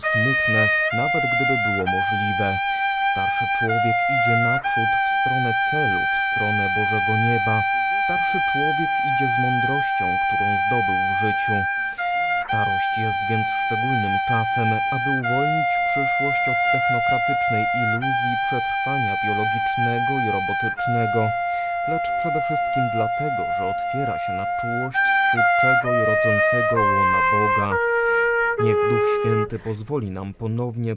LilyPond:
\new Staff \with { instrumentName = "trumpet" } { \time 4/4 \tempo 4 = 65 dis''4 f''4 g''2 | f''4 g''2.~ | g''1~ | g''4 f''8 g''2~ g''8~ |
g''8 f''2. g''8~ | g''2~ g''8 f''4.~ | f''2. g''8 f''8 | dis''4 c''4 ais'4 gis'4 | }